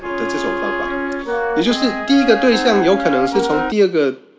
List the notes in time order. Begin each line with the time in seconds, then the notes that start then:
0.00 C#3 F4 G#4 C#5
0.83 C#4
1.24 A#3 F#4
1.64 G#3 C4 G#4 D#5
2.05 C#4 F5
2.48 C4 D#4 F#5
2.86 C#4 F5
3.30 A#3 A#4 F#5
3.50 C4 D#4